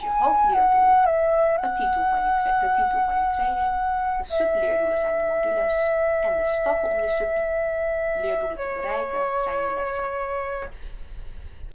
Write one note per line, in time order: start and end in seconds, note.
0.00 0.53 G#5
0.53 1.06 F#5
1.06 1.57 E5
1.57 4.25 F#5
4.30 8.56 E5
8.56 10.70 C#5